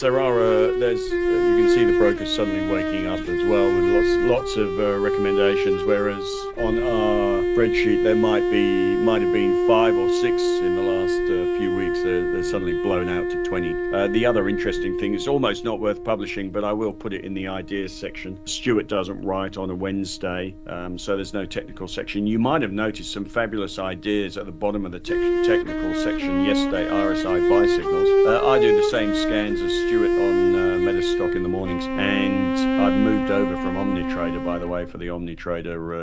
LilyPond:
\new Staff \with { instrumentName = "viola" } { \time 4/4 \tempo 4 = 55 fis'4 f'4 dis'4 f'4 | g'2 f'2~ | f'1~ | f'2. dis'4~ |
dis'1~ | dis'2. f'8 dis'8 | cis'8 dis'8 f'8 g'8 gis'8 dis'8 f'4~ | f'4 c'2. | }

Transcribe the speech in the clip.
there are. Uh, there's. Uh, you can see the brokers suddenly waking up as well with lots, lots of uh, recommendations. Whereas on our spreadsheet, there might be, might have been five or six in the last uh, few weeks. They're, they're suddenly blown out to twenty. The other interesting thing, it's almost not worth publishing, but I will put it in the ideas section. Stuart doesn't write on a Wednesday, um, so there's no technical section. You might have noticed some fabulous ideas at the bottom of the tech technical section yesterday, RSI buy signals. I do the same scans as Stuart on uh, Metastock in the mornings, and I've moved over from OmniTrader, by the way, for the OmniTrader